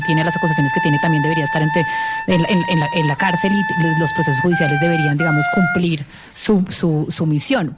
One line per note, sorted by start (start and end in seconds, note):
0.00 2.29 A5
2.29 3.16 A#5
3.18 4.49 A5
4.50 5.16 G5
5.18 5.84 F5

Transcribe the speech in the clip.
tiene las acusaciones que tiene, también debería estar en, la, cárcel y los procesos judiciales deberían, digamos, cumplir su, su, su misión.